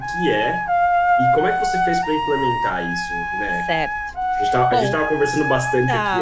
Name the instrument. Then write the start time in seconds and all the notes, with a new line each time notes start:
flute
0.00 G#5
0.67 F5
1.35 F#5
2.02 A#5
2.74 G#5
4.14 F#5
4.81 G#5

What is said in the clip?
que é e como é que você fez para implementar isso, né? Certo. A gente estava conversando bastante tá.